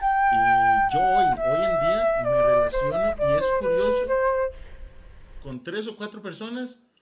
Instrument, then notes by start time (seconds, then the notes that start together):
flute
0.00 G5
0.89 F#5
1.36 E5
2.24 D5
2.72 C5
2.92 E5
3.18 D5
3.40 C5
3.61 B4
4.07 C5